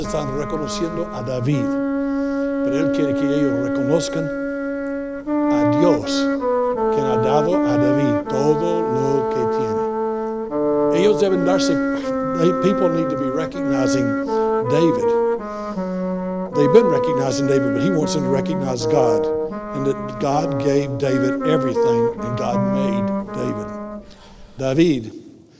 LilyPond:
\new Staff \with { instrumentName = "bassoon" } { \time 4/4 \tempo 4 = 80 gis2 cis'2~ | cis'2. d'4 | cis'8 b8 a4 d'4 a4~ | a2 d4 cis'4 |
c'2 cis'4 a8 b8 | ais8 gis8 fis4 b4 cis'4 | fis4 dis4 gis4 cis4 | cis'8 c'8 ais8 gis8 g4 gis4 | }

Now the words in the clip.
están reconociendo a David, pero él quiere que ellos reconozcan a Dios, quien ha dado a David todo lo que tiene. Ellos deben darse, people need to be recognizing David. They've been recognizing David, but he wants them to recognize God and that God gave David everything and God made David. David